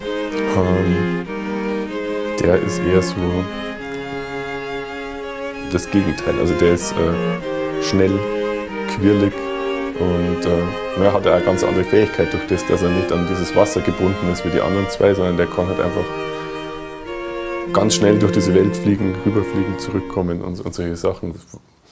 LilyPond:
<<
  \new Staff \with { instrumentName = "violin" } { \time 4/4 \tempo 4 = 95 c''8 ais'8 gis'4 ais'4 c''4 | cis''4 dis''4 f''2~ | f''16 cis''8 gis''4. f''8 dis''8 cis''8 c''16~ | c''16 cis''8 c''4 ais'8 c''8 cis''4 dis''16~ |
dis''4.~ dis''16 f''4 g''4 gis''16~ | gis''8. g''4 f''2 dis''16~ | dis''2. cis''4 | c''2 ais'2 | }
  \new Staff \with { instrumentName = "violin" } { \time 4/4 dis'4 f'4 dis'2 | f'4 fis'16 gis'2~ gis'8.~ | gis'4.~ gis'16 cis''8 c''8 ais'8 gis'8 g'16~ | g'8. gis'4 ais'8 gis'8 g'4 gis'16~ |
gis'8. c''4 ais'2 c''16~ | c''16 d''8 dis''2 d''4 ais'16~ | ais'1 | a'2 f'2 | }
  \new Staff \with { instrumentName = "viola" } { \time 4/4 gis8 ais8 c'4 ais4 gis4~ | gis8 cis'4 c'8 cis'2~ | cis'4~ cis'16 dis'8 f'4 ais4 dis'16~ | dis'2~ dis'8. cis'4 c'16~ |
c'8. gis'8 g'8 f'4 dis'4~ dis'16~ | dis'16 f'8 g'8 dis'8 c''4 ais'4 g'16~ | g'2. f'4~ | f'2 cis'2 | }
  \new Staff \with { instrumentName = "cello" } { \time 4/4 gis8 g8 f4 g4 gis4 | f4 gis4 cis4.~ cis16 cis'16~ | cis'4~ cis'16 c'8 ais8 gis8 g8 f8 dis16~ | dis8. gis4 g8 gis8 ais4 c'16~ |
c'4.~ c'16 d'4 dis'8 d'8 c'16~ | c'8. ais4 gis4 ais4 dis16~ | dis2. ais4 | f2 ais,2 | }
>>